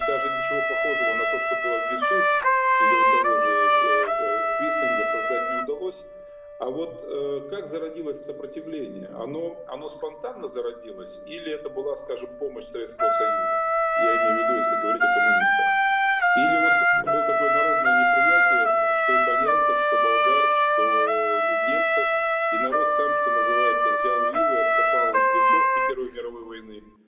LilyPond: \new Staff \with { instrumentName = "trumpet" } { \time 4/4 \tempo 4 = 74 e''2~ e''8 d''8 c''4 | d''4 e''2 d''4~ | d''1~ | d''1 |
e''2~ e''8 f''8 g''4 | f''4 e''4 f''4 e''4 | d''2 e''2 | d''2 e''4 c''4 | }